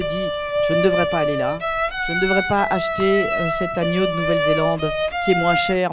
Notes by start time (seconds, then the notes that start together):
0.00 D5
1.60 E5
1.90 F#5
2.57 E5
3.80 D5
4.78 D#5
5.11 F5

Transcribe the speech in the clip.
dit je ne devrais pas aller là, je ne devrais pas acheter cet agneau de Nouvelle-Zélande qui est moins cher